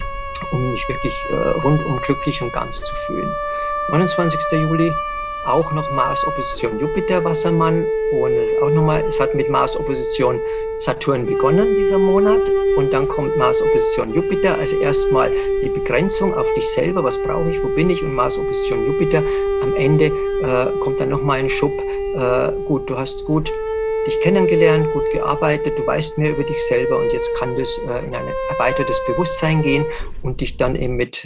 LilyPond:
\new Staff \with { instrumentName = "viola" } { \time 4/4 \tempo 4 = 64 cis''2. d''4~ | d''2 cis''4 a'4~ | a'1 | g'2 a'4 g'4~ |
g'4 a'4 g'2~ | g'1~ | g'4 a'2. | ais'2 c''4. ais'8 | }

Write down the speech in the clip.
um mich wirklich äh, rundum glücklich und ganz zu fühlen. 29. Juli auch noch Mars Opposition Jupiter Wassermann und es auch nochmal, es hat mit Mars Opposition Saturn begonnen dieser Monat und dann kommt Mars Opposition Jupiter, also erstmal die Begrenzung auf dich selber, was brauche ich, wo bin ich und Mars Opposition Jupiter. Am Ende äh, kommt dann nochmal ein Schub, äh, gut, du hast gut dich kennengelernt, gut gearbeitet, du weißt mehr über dich selber und jetzt kann das äh, in ein erweitertes Bewusstsein gehen und dich dann eben mit